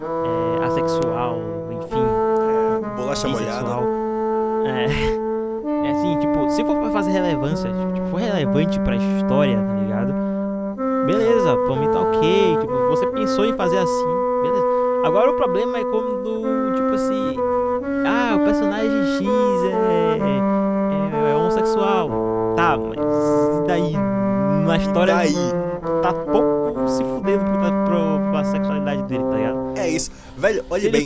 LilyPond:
\new Staff \with { instrumentName = "bassoon" } { \time 4/4 \tempo 4 = 64 e2 a4 gis4 | a2 d'2 | fis4 g2~ g8 c'8 | b8 a4 b8 c'8 b4.~ |
b4. c'4 b8 cis'8 d'8 | cis'8 b8 a8 g4 a4 a,8~ | a,8 d4 g4. f8 e8 | d8 c8 g2 c4 | }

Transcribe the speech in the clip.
é, assexual, enfim... É, bolacha molhada. É... É assim, tipo, se for pra fazer relevância, tipo, for relevante pra história, tá ligado? Beleza, é. pra mim tá ok. Tipo, você pensou em fazer assim, beleza. Agora o problema é quando, tipo assim. Ah, o personagem X é. É, é homossexual. Tá, mas e daí? Na história. E daí? Tá pouco se fudendo pra, pra, pra sexualidade dele, tá ligado? É isso. Velho, olha se bem. Se